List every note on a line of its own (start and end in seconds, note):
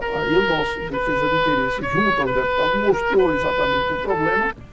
0.00 0.91 A#4
0.92 1.82 B4
1.82 2.26 C#5
2.26 2.93 B4
2.93 3.15 A#4
3.18 4.08 B4
4.08 4.53 A4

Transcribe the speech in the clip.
Aí o nosso defesa de interesse, junto aos deputados, mostrou exatamente o problema